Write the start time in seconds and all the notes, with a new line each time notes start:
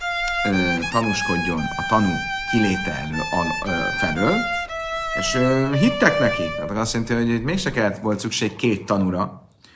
0.00 F5
0.52 G5
0.81 G#5
0.91 A#5
1.02 G#5
1.57 G5
3.12 A5
3.66 G5
4.15 F5
4.68 E5
5.71 D5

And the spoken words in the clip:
ö, tanúskodjon a tanú kiléte elő, al, ö, felől, és ö, hittek neki. Tehát azt jelenti, hogy itt mégse kellett volt szükség két tanúra,